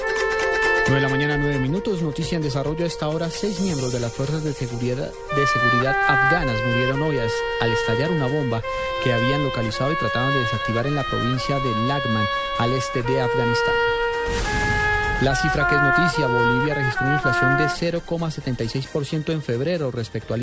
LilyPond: \new Staff \with { instrumentName = "oboe" } { \time 4/4 \tempo 4 = 108 a'2. ais'4~ | ais'1~ | ais'4. d''4 g'4 c''8~ | c''8 ais'2. c''8~ |
c''4. cis''2 dis''8~ | dis''8 cis''2. ais'8~ | ais'2 gis'4. fis'8 | f'4 ais'4 gis'8 fis'8 f'4 | }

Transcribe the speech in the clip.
9 de la mañana, 9 minutos. Noticia en desarrollo a esta hora. Seis miembros de las fuerzas de seguridad, afganas murieron hoy al estallar una bomba que habían localizado y trataban de desactivar en la provincia de Lagman, al este de Afganistán. La cifra que es noticia, Bolivia registró una inflación de 0,76% en febrero respecto al